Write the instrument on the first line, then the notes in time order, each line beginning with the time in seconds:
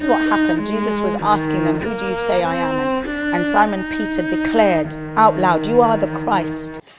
cello
0.00 D#4
0.58 G#3
1.20 D#3
1.84 A#3
2.43 C4
3.05 D4
3.66 D#4
4.85 D#3